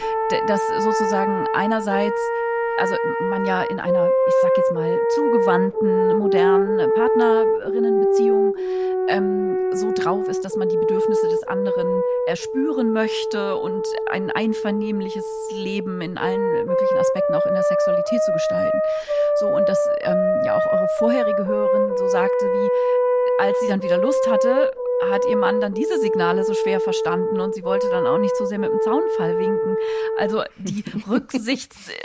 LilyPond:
\new Staff \with { instrumentName = "horn" } { \time 4/4 \tempo 4 = 63 a'2 ais'2 | c''4 ais'4 a'8 g'8 a'4 | g'4 fis'2 a'4 | b'4 a'2.~ |
a'4 ais'8 c''8 d''4 dis''4 | d''4 dis''4 d''8 c''8 b'4~ | b'4 c''4 b'4 a'4~ | a'4 b'4 a'2 | }